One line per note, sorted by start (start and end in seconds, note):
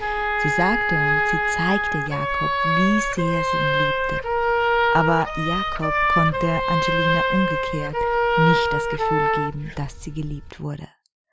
0.00 2.10 G#4
2.10 3.15 C#5
3.17 4.22 C5
4.23 5.25 A#4
5.25 5.78 D#5
5.81 6.32 D5
6.32 7.90 C5
7.93 8.98 A#4
8.98 9.51 A4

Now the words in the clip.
Sie sagte und sie zeigte Jakob, wie sehr sie ihn liebte. Aber Jakob konnte Angelina umgekehrt nicht das Gefühl geben, dass sie geliebt wurde.